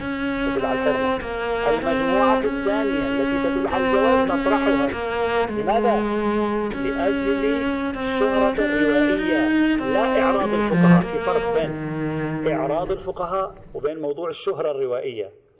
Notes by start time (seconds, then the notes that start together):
0.00 C#4
0.59 C4
1.20 A#3
1.81 C4
2.44 C#4
3.70 C4
4.28 C#4
4.92 A#3
5.48 G#3
6.73 C#4
7.94 C4
8.57 D4
9.17 D#4
9.78 C4
10.42 G#3
10.72 F3
11.01 A#3
11.62 D#3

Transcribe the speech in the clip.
تدل على الحرمة. المجموعة الثانية التي تدل على الجواز نطرحها. لماذا؟ لأجل الشهرة الروائية لا إعراض الفقهاء. في فرق بين إعراض الفقهاء وبين موضوع الشهرة الروائية.